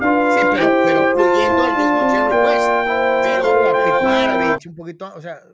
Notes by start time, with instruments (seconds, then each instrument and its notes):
0.00 tuba D4, trombone F4, horn B4, trumpet F5
0.57 tuba E4, trombone G4, horn C5, trumpet G5
1.14 tuba F4, trombone F4, trumpet A5
1.48 tuba E4
1.74 tuba D4, horn D5
1.99 tuba C4
2.30 tuba A#3, trumpet G5
2.86 trombone E4, horn C5
3.42 tuba A3, trombone F4, trumpet F5
3.72 trumpet G5
4.00 tuba C4, trombone E4
4.30 horn A#4